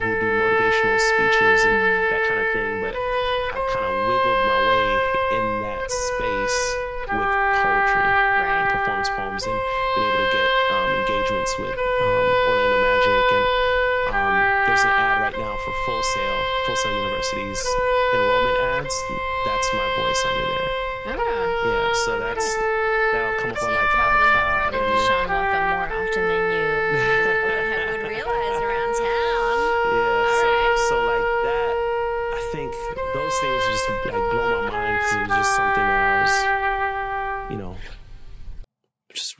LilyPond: \new Staff \with { instrumentName = "oboe" } { \time 4/4 \tempo 4 = 51 a'2~ a'8 b'8 c''4~ | c''4 b'4 g'2 | c''2 b'2 | g'4 c''2 b'4 |
c''2 ais'4 a'4 | d''4 c''8 g'8 a'2 | ais'1 | c''4 ais'8 gis'8 g'2 | }